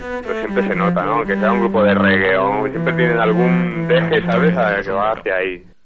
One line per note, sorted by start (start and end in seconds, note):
0.00 0.23 B3
0.23 0.48 A3
0.48 0.73 G3
0.73 0.98 F3
1.00 1.24 D3
1.24 1.73 G3
1.73 2.22 G2
2.23 2.73 C3
2.74 3.22 E3
3.22 3.71 F3
3.72 4.20 E3
4.20 4.69 F3